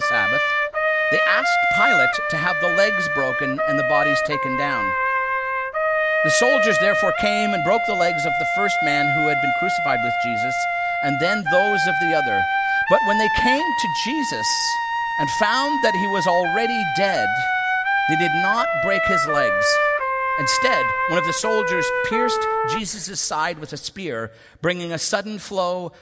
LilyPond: \new Staff \with { instrumentName = "trumpet" } { \time 4/4 \tempo 4 = 84 d''4 dis''4 f''4 d''4~ | d''4 dis''4 c''2 | dis''2 f''2~ | f''1 |
g''2 a''4 ais''4~ | ais''2. g''4 | fis''4 g''4 e''4 d''4 | c''2 b'4 a'4 | }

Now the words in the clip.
Sabbath, they asked Pilate to have the legs broken and the bodies taken down. The soldiers therefore came and broke the legs of the first man who had been crucified with Jesus, and then those of the other. But when they came to Jesus and found that he was already dead, they did not break his legs. Instead, one of the soldiers pierced Jesus' side with a spear, bringing a sudden flow